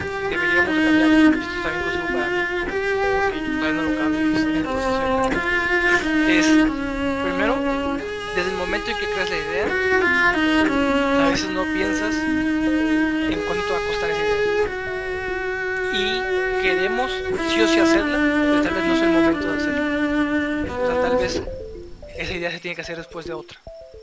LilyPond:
\new Staff \with { instrumentName = "cello" } { \time 4/4 \tempo 4 = 90 g'8 f'8 dis'4 f'2 | g'4 dis'2 c'4 | f'4 dis'4 cis'2 | gis'2~ gis'8 fis'8 f'8 dis'8 |
cis'4 dis'2. | gis'2 fis'2~ | fis'2 e'4 d'4 | e'4 d'2 b4 | }